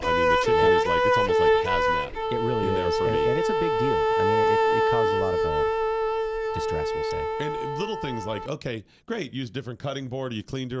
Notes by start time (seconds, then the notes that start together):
0.02 B4
0.44 A4
0.85 B4
1.27 A4
1.65 B4
2.14 A4